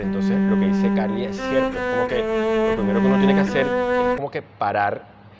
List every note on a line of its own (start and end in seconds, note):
0.02 1.37 G3
1.37 1.72 C4
1.74 2.09 B3
2.10 2.77 A3
2.77 3.47 G3
3.48 4.18 B3